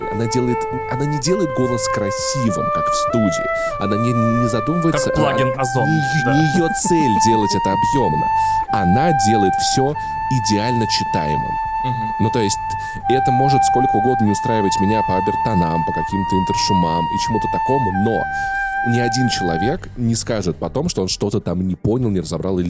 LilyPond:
\new Staff \with { instrumentName = "flute" } { \time 4/4 \tempo 4 = 97 a'2 c''2 | d''4 e''4 d''2 | c''4 g''2 a''4 | ais''4 a''4 g''2 |
a''1~ | a''4 g''2 a''4~ | a''2 ais''2 | a''4 g''2. | }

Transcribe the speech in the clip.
Она делает... Она не делает голос красивым, как в студии. Она не, не задумывается... Как плагин Озон. Не, да. не ее цель делать это объемно. Она делает все идеально читаемым. Uh-huh. Ну, то есть, это может сколько угодно не устраивать меня по обертонам, по каким-то интершумам и чему-то такому, но ни один человек не скажет потом, что он что-то там не понял, не разобрал или